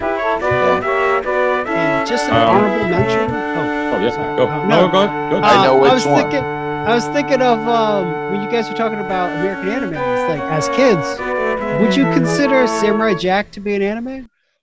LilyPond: <<
  \new Staff \with { instrumentName = "trumpet" } { \time 4/4 \tempo 4 = 145 b'8 cis''8 d''4 e''4 d''4 | e''4 fis''4 e''2 | fis''1~ | fis''1~ |
fis''1~ | fis''1 | g''4 fis''2 d''4 | e''4. d''8 cis''2 | }
  \new Staff \with { instrumentName = "saxophone" } { \time 4/4 g'8 a'8 b'4 cis''4 b'4 | a'2 gis'4 a'4~ | a'1~ | a'1~ |
a'1~ | a'1 | b'4 cis''2 b'4~ | b'4 a'8 gis'8 a'2 | }
  \new Staff \with { instrumentName = "horn" } { \time 4/4 e'4 fis'4 g'4 fis'4 | e'4 d'8 cis'8 b4 cis'4 | d'1~ | d'1~ |
d'1~ | d'1~ | d'4 cis'2 fis'4 | b4 e'2. | }
  \new Staff \with { instrumentName = "cello" } { \time 4/4 e'4 b4 ais4 b4 | cis'4 d'4 e'4 a4 | d'2 d2~ | d1~ |
d1~ | d2 d'4 cis'4 | b4 ais2 b8 a8 | gis8 fis8 e4 a2 | }
>>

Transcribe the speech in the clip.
Yeah. And just an um, honorable mention. Oh, oh yeah, sorry. go. Oh, no. no, go ahead. Go ahead. Uh, I know which I was one. Thinking, I was thinking of um, when you guys were talking about American animes. Like as kids, would you consider Samurai Jack to be an anime?